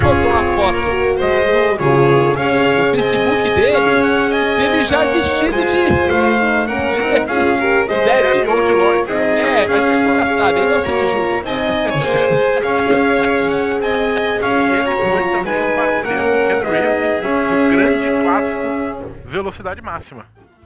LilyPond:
<<
  \new Staff \with { instrumentName = "trumpet" } { \time 4/4 \tempo 4 = 101 cis''2 dis''4 cis''4 | f''4 gis''4~ gis''16 f''8 fis''8 gis''8.~ | gis''16 fis''4 gis''4 f''4 fis''8.~ | fis''16 f''4 dis''4 cis''4 dis''8.~ |
dis''16 f''2 ais''4 gis''8.~ | gis''4~ gis''16 f''4. fis''8 gis''8.~ | gis''16 f''8. ais''4 gis''4 fis''4 | dis''4 e''2. | }
  \new Staff \with { instrumentName = "violin" } { \time 4/4 gis'4 ais'4 c''4 gis'4 | cis''4 dis''4~ dis''16 cis''4 dis''8.~ | dis''16 cis''4 c''2 ais'8.~ | ais'16 gis'8 ais'8 c''4 ais'4 gis'8.~ |
gis'4~ gis'16 cis''2 dis''8. | cis''16 c''4 cis''2 dis''8.~ | dis''16 cis''4.~ cis''16 b'4 ais'4 | gis'1 | }
  \new Staff \with { instrumentName = "horn" } { \time 4/4 f'4. fis'4 gis'8 f'4 | gis'1~ | gis'16 cis'8 dis'8 f'4. dis'8 cis'8 dis'16~ | dis'16 f'8 g'8 gis'8 fis'8 f'4 dis'8.~ |
dis'16 cis'4 gis'4 fis'8 f'8 dis'8.~ | dis'16 gis'2.~ gis'8.~ | gis'4 fis'8 f'8 dis'4 cis'4 | dis'4 cis'2. | }
  \new Staff \with { instrumentName = "double bass" } { \time 4/4 cis'8 c'8 ais4 gis4 cis4 | cis'4 c'4~ c'16 cis'4. c'16~ | c'16 ais4 gis4 a4 ais8 c'16~ | c'16 cis'4 gis4 ais4 c'8.~ |
c'16 cis'4. c'8 ais4 c'8.~ | c'16 ais8 gis8 cis'2 c'8.~ | c'16 cis'4 fis8. gis4 ais4 | b4 cis'2. | }
>>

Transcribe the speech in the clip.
botou uma foto no, no, no Facebook dele, dele já vestido de. de Debbie. De Debbie. Debbie ou de Lloyd, né? Eu nunca É, sei a qual que gente é qual. nunca sabe, é igual o Sandy Júnior, né? É. Não, e ele foi também o parceiro do Ken Reeves no, no grande clássico Velocidade Máxima.